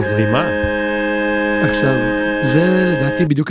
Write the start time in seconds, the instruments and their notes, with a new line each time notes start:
0.00 cello G#3 D#4, clarinet C5 G#5